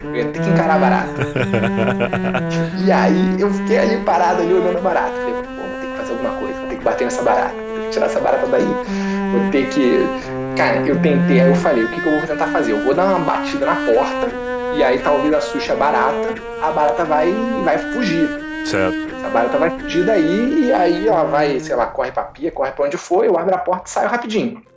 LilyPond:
\new Staff \with { instrumentName = "cello" } { \time 4/4 \tempo 4 = 88 d8 e8 fis8 d8 g4 fis8 e8 | fis4 g4 a4 b4 | c'2 b4 a4 | b4 g4 c'4 c4 |
f4 f'4 d'4 cis'4 | d'8 c'8 b4 c'8 ais8 a4 | ais4 c'4 d'4 dis'4 | c'4 d'4 dis'4 dis4 | }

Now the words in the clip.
Eu ia ter que encarar a barata. E aí eu fiquei ali parado, ali olhando a barata. Falei, pô, vou ter que fazer alguma coisa, vou ter que bater nessa barata, vou ter que tirar essa barata daí, vou ter que. Cara, eu tentei, aí eu falei, o que, que eu vou tentar fazer? Eu vou dar uma batida na porta, e aí talvez a barata, a barata vai, vai fugir. certo. Essa barata vai fugir daí, e aí ela vai, sei lá, corre pra pia, corre pra onde for, eu abro a porta e saio rapidinho.